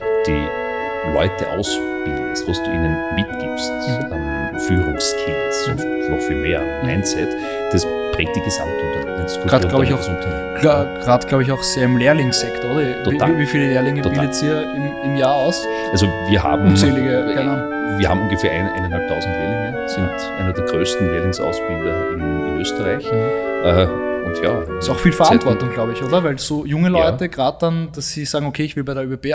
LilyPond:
<<
  \new Staff \with { instrumentName = "trumpet" } { \time 4/4 \tempo 4 = 73 e''2 fis''4 gis''4 | fis''4 gis''8 fis''8 e''4 fis''4 | gis''2 ais''4 fis''4~ | fis''2 ais''4 fis''4 |
a''4 gis''2 a''4 | fis''4. g''8 a''4 g''4 | fis''8 e''8 d''4 e''4 fis''4 | e''4 d''4 cis''2 | }
  \new Staff \with { instrumentName = "clarinet" } { \time 4/4 cis''2 b'2~ | b'2 cis''4 b'4~ | b'4 e''8 dis''8 cis''8 b'8 ais'4~ | ais'2 cis''2 |
b'4 dis''4 cis''2 | a'2. b'4 | cis''4 b'4 a'8 g'8 fis'8 gis'8 | a'8 g'8 fis'8 gis'8 ais'2 | }
  \new Staff \with { instrumentName = "horn" } { \time 4/4 a'2 fis'4 e'4 | dis'4 e'8 fis'8 gis'4 fis'4 | e'8 fis'8 gis'4 cis'2~ | cis'2 fis'2~ |
fis'2 e'2 | d'2 e'4 d'4 | cis'4 fis'4 e'4 a8 b8 | cis'4 d'8 e'8 fis'2 | }
  \new Staff \with { instrumentName = "tuba" } { \time 4/4 a8 b8 cis'4 dis'4 e'4 | b4 e'8 dis'8 cis'4 dis'4 | e'8 dis'8 cis'8 b8 ais8 gis8 fis4~ | fis2. ais4 |
b4 c'4 cis'4 a4 | d'2 cis'4 b4 | ais4 b4 cis'4 d'4 | a4 b4 fis2 | }
>>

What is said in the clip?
die Leute ausbildest, was du ihnen mitgibst Mhm. an Führungsskills und noch viel mehr, an Mindset, das prägt die gesamte Unternehmenskultur Gerade, und ich, auch, Unternehmen. gerade, glaube ich, auch sehr im Lehrlingssektor, oder? Wie, wie, viele Lehrlinge Total. bildet ihr im, im Jahr aus? Also wir haben, Unzählige, keine Ahnung. wir haben ungefähr ein, eineinhalbtausend Lehrlinge, sind einer der größten Lehrlingsausbilder in, in Österreich. Äh, und ja. Mhm. Ist auch viel Verantwortung, glaube ich, oder? Weil so junge Leute, gerade dann, dass sie sagen, okay, ich will bei der ÖBB